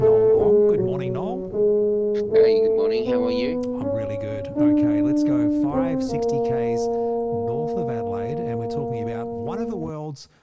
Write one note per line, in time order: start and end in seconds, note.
0.00 0.38 A3
0.39 0.76 G#3
0.76 1.52 F#3
1.52 2.28 G#3
2.30 3.05 A3
3.05 3.81 B3
3.81 4.55 C#4
4.55 5.69 D4
5.72 6.08 C4
6.08 9.88 A#3